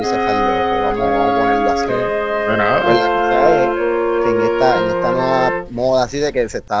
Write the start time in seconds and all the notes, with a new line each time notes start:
0.00 C4 G#4 D#5 F#5
0.95 C#4 C#5 F5
1.87 G#3 C5 D#5
2.80 A3 F4 F5
3.75 A#3 C#5
4.22 A#4
4.70 F3 C5
5.17 A4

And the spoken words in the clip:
y cerrar de ojos. Vamos, vamos a ponerlo así. De nada. Pues la cosa es que en esta, en esta nueva moda así de que se está